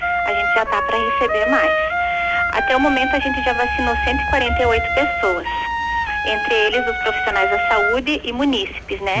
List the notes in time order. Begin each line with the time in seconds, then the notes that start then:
0.00 F5
0.65 C#5
1.28 D#5
1.90 F5
2.56 G5
3.19 G#5
4.44 F5
5.44 A#5
6.06 G#5
6.71 F#5
7.32 F5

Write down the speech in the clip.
A gente já está para receber mais. Até o momento, a gente já vacinou 148 pessoas entre eles os profissionais da saúde e munícipes, né?